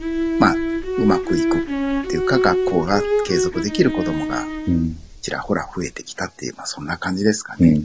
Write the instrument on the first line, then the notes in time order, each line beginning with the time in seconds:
viola
0.00 E4
0.83 F#4
1.25 E4
1.67 C#4
2.04 F#4
2.88 G#4
3.29 F#4
3.53 E4
3.66 D#4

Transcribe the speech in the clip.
まあ、うまくいくっていうか、学校が継続できる子供がうん、ちらほら増えてきたっていう、まあ、そんな感じですかうん、うん、ね。